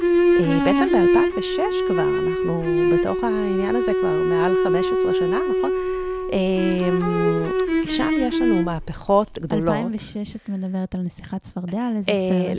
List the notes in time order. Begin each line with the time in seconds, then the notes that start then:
0.00 F4
0.43 C#4
0.86 F4
1.30 F#4
2.64 F4
3.06 F#4
6.56 E4
6.80 F#4
7.00 G#4
7.45 F#4
7.67 E4
7.85 D#4
8.30 E4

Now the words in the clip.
אה, בעצם ב-2006 כבר, אנחנו בתוך העניין הזה כבר מעל 15 שנה, נכון? אה, שם יש לנו מהפכות גדולות. 2006 את מדברת על נסיכת צפרדע, על איזה אה, סרט?